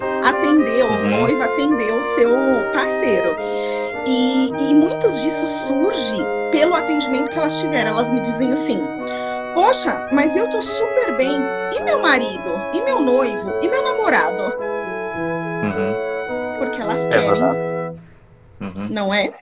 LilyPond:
<<
  \new Staff \with { instrumentName = "trumpet" } { \time 4/4 \tempo 4 = 107 c''8 d''8 dis''4 f''4 d''4 | ais'4 dis''4 f''2 | g''2. f''4~ | f''4 g''2 fis''4~ |
fis''2 gis''4 e''4 | fis''4 gis''2. | fis''2 gis''2 | fis''2 e''2 | }
  \new Staff \with { instrumentName = "horn" } { \time 4/4 g'4 c''2 ais'4 | g'2 c''4 ais'4~ | ais'2 c''2 | ais'1 |
dis''2. cis''4~ | cis''4 c''4 cis''4 gis'4 | cis''4 b'4. a'8 b'8 gis'8 | cis''4 b'8 a'8 gis'2 | }
  \new Staff \with { instrumentName = "trombone" } { \time 4/4 dis'8 f'8 g'4 f'2 | dis'2. d'4 | dis'1 | d'4 dis'2. |
fis'2 dis'4 gis'4 | a'4 dis'4 e'2~ | e'4 dis'4 e'2~ | e'4 dis'4 b2 | }
  \new Staff \with { instrumentName = "tuba" } { \time 4/4 c'4. ais8 a4 ais4 | dis'8 cis'8 c'8 ais8 gis4 ais4 | dis4 dis'8 d'8 c'8 ais8 gis4 | ais4 dis2 dis'4 |
b2 c'4 cis'4 | fis4 gis4 cis'4 b4 | a2 gis8 fis8 e4 | a4 b4 e2 | }
>>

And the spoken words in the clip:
atender, ou uhum. noiva atender o seu parceiro. E, e muitos disso surge pelo atendimento que elas tiveram. Elas me dizem assim: Poxa, mas eu tô super bem. E meu marido? E meu noivo? E meu namorado? Uhum. Porque elas é querem. É uhum. Não é?